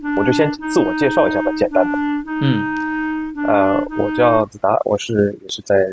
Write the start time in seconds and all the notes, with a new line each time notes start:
0.00 D4
0.58 D#4
1.68 D4
2.23 D#4
3.33 D4
3.87 D#4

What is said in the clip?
我就先自我介绍一下吧，简单的。嗯。呃，我叫子达，我是也是在